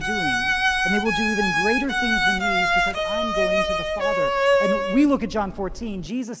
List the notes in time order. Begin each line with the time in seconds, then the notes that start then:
0.00 F#5
1.05 G#5
1.89 F#5
2.40 F5
2.94 D#5
4.00 C#5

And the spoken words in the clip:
doing, and they will do even greater things than these because I'm going to the Father. And we look at John 14, Jesus